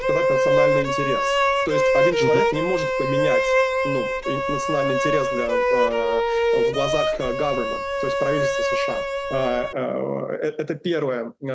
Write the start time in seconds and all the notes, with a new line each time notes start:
0.00 C5
0.84 C#5
1.69 C5
2.11 A#4
2.53 C5
4.22 C#5
5.48 B4
5.90 A#4
6.73 D#5
7.19 C#5